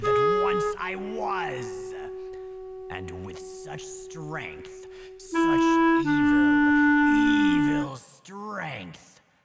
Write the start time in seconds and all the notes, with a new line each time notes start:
0.02 G#4
0.75 F#4
5.32 E4
6.03 D4